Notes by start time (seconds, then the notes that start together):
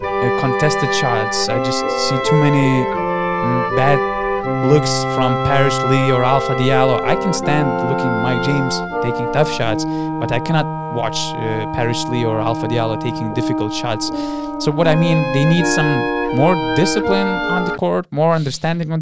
0.00 G3 G4 B4 D5
1.47 C4 C5 E5
1.84 B3
2.22 A3 A4
2.61 G3
2.93 F3 D5
3.69 G3 G4 B4
4.42 C3 C5 E5
5.92 C4
6.28 A#3
6.69 A3 C4
7.02 G3 A#4
7.41 F3 A4 F5
8.87 A#3 D4 A#4
9.59 D#3 D#4 G5
13.33 D#4
14.10 D4
14.81 C4 C5 G#5
15.56 D4 F4 A#4
16.28 D#4 G5
17.02 A#3 D4 F5
17.41 G#4